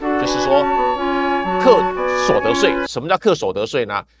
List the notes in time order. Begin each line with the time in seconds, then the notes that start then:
0.00 D4 F#4 A4 F#5
0.24 B4 G#5
0.49 C#4 C#5 A5
0.76 B3
0.95 C#4 F4 G#5
1.44 F#3 F#4 A5
1.95 B3 D5 G#5
2.39 C#4 F4 C#5
2.65 B4